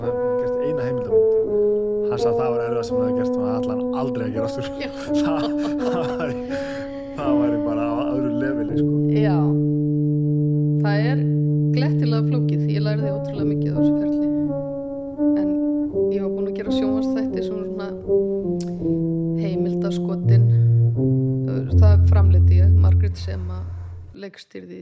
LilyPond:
\new Staff \with { instrumentName = "tuba" } { \time 4/4 \tempo 4 = 83 b4. a8 gis4 ais4 | b2 cis'4 d'4 | b4 cis'4 d'2 | d1~ |
d2 cis'8 d8 d'4 | cis'4 d'4 g4 c'4 | fis4 g8 f8 e4 f4 | ais,4 c4 f,2 | }